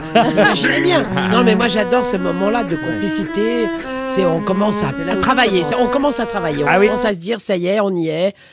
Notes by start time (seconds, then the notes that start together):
0.00 D#3
0.53 C#3
1.06 F#3
1.63 B3
2.15 C#4
2.71 D#4
3.26 E4
3.83 C4
4.37 G#3
4.90 C#4
5.48 B3
6.00 A#3
6.56 B3